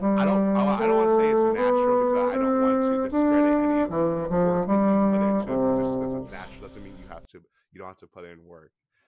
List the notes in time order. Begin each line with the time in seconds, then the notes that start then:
0.00 G3
0.77 A3
1.55 B3
2.31 C4
3.11 D4
3.89 E3
4.29 F3
4.66 G3
5.45 C3